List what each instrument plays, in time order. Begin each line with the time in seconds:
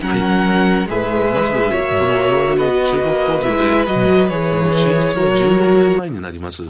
0.00 cello F#3, viola C#4, violin A#4 F#5
0.85 cello G#3, viola G#4, violin B4 E5
1.71 cello A#3, viola F#4, violin C#5
2.56 cello B3, violin B4 D#5
2.99 cello A#3
3.42 cello G#3, viola E4, violin E5
3.86 cello F#3, viola F#4, violin D#5
4.29 cello E3, viola G#4, violin C#5
5.14 cello F#3, viola F#4, violin A#4